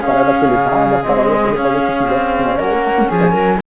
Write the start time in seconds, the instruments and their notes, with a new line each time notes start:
0.00 cello C#4, trombone C#4, viola G#4, flute F5
0.53 cello C#3
1.02 cello G#3, trombone C4, flute D#5
1.54 trombone C#4, cello C#4, flute F5
2.07 cello C4
2.57 cello A#3, viola A#4, flute F#5
3.08 cello F3, viola G#4, flute G#5
3.32 cello F#3, viola A#4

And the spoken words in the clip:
Sarai vai ser levada, Faraó ia poder fazer o que quisesse com ela e tá tudo certo.